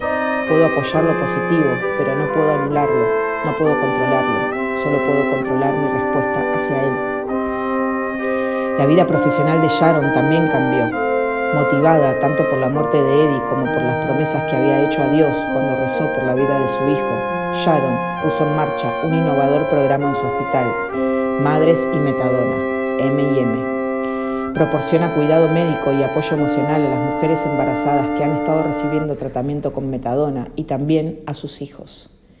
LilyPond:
<<
  \new Staff \with { instrumentName = "trumpet" } { \time 4/4 \tempo 4 = 66 dis''4 d''2 c''4 | d''4 e''4 d''2 | dis''2 f''4 g''4 | f''4 dis''4 d''4 g''4~ |
g''2 gis''2 | g''2 f''4 e''4~ | e''2. g''4~ | g''4 f''2. | }
  \new Staff \with { instrumentName = "horn" } { \time 4/4 d''8 c''4. b'4 a'4 | g'1~ | g'4 c''4. ais'4. | c''2 ais'2~ |
ais'4 c''2. | cis''4 c''4 gis'8 ais'8 c''4~ | c''2. a'4~ | a'1 | }
  \new Staff \with { instrumentName = "trombone" } { \time 4/4 dis'8 g'8 gis'4 g'8 f'8 e'4 | d'4 c'4 d'2 | c'4 g'4 f'4 dis'8 d'8 | c'2 f'4 dis'4~ |
dis'2 f'2~ | f'4 e'4 f'4 g'4~ | g'2. e'4~ | e'4 d'2. | }
  \new Staff \with { instrumentName = "tuba" } { \time 4/4 c'4 f4 g4 a4 | b4 c'2 b4 | c'2 d'4 dis'4 | a2 ais4 dis4 |
dis'8 d'8 c'8 ais8 gis8 g8 f4 | ais4 c'8 cis'4. c'4~ | c'2. cis'4~ | cis'4 d'2. | }
>>